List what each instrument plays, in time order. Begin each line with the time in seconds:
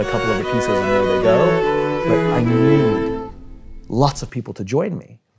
0.00 cello A#3, viola F#4, violin C#5 F#5
0.41 cello B3, violin B4 D#5
0.82 violin E5
1.02 violin D#5
1.22 cello F#3, violin A4 C#5
1.43 cello E3
1.61 cello D3, violin B4
2.03 cello E3, viola E4, violin G#4
2.26 viola D4
2.43 cello A2, viola C4, violin E4 A4